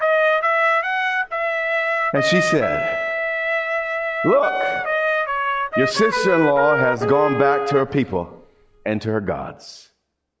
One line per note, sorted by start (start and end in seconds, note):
0.00 0.42 D#5
0.42 0.82 E5
0.82 1.26 F#5
1.30 2.15 E5
2.15 2.58 D#5
2.61 4.41 E5
4.41 4.84 F#5
4.84 5.26 D#5
5.26 5.69 C#5
5.72 5.93 D#5
5.95 6.11 C#5
6.11 6.54 B4
6.56 6.99 A#4
7.01 7.87 G#4